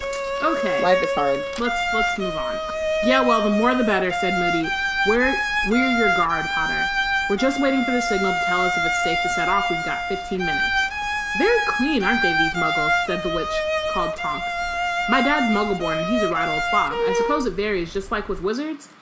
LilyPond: \new Staff \with { instrumentName = "violin" } { \time 4/4 \tempo 4 = 110 cis''2. f''4 | dis''2.~ dis''8 f''8~ | f''8 g''4 gis''4 f''4 g''8~ | g''4. f''2~ f''8~ |
f''2. g''4 | gis''2 g''4 f''4 | dis''2 f''2~ | f''4 dis''4 f''4 ais'4 | }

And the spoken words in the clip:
Okay, Life is hard. let's let's move on. Yeah, well, the more the better," said Moody. We're we're your guard, Potter. We're just waiting for the signal to tell us if it's safe to set off. We've got 15 minutes. Very clean, aren't they, these muggles? said the witch called Tonks. My dad's muggle-born, and he's a right old slob. I suppose it varies, just like with wizards?